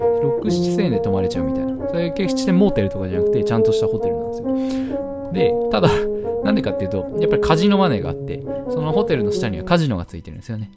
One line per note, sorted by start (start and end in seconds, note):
0.00 0.42 A#3
0.46 0.90 F3
0.91 1.34 A#3
1.34 1.78 C4
1.79 2.22 C#4
2.22 2.66 C4
2.66 3.10 C#4
3.11 3.55 G#3
3.55 3.99 A3
3.99 4.43 A#3
4.43 4.87 C4
4.89 5.34 C#4
5.35 5.78 A#3
5.78 6.23 G#3
6.24 6.42 A#3
6.42 6.64 C4
6.66 7.11 C#4
7.11 8.00 G#3
8.00 8.44 C#3
8.46 8.65 C#4
8.65 8.88 B3
8.89 9.11 A#3
9.12 9.33 G#3
9.33 9.78 F#3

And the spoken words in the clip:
6、7千円で泊まれちゃうみたいな。それ決してモーテルとかじゃなくて、ちゃんとしたホテルなんですよ。で、ただ、なんでかっていうと、やっぱりカジノマネーがあって、そのホテルの下にはカジノがついてるんですよね。